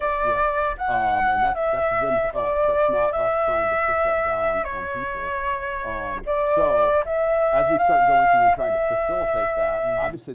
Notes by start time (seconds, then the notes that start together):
0.00 D5
0.77 F#5
1.54 E5
2.34 D5
3.12 E5
4.64 C#5
6.26 D5
7.05 E5
7.77 F5
8.57 E5